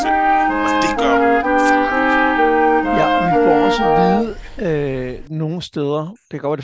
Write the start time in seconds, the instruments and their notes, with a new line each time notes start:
0.00 bassoon D#4, clarinet D#4, oboe G4, flute G5
0.48 bassoon G#3, oboe C5, flute G#5
0.94 bassoon A#3, clarinet C#4, oboe A#4, flute F5
1.20 oboe G#4
1.41 bassoon B3, clarinet D4, oboe G4, flute G5
1.89 bassoon C4, clarinet D#4, flute G#5
2.36 bassoon A#3, flute G5
2.82 bassoon G#3, oboe C5, flute F5
3.27 bassoon A#3, clarinet D4, oboe A#4
3.75 bassoon D#3, clarinet A#3, flute G5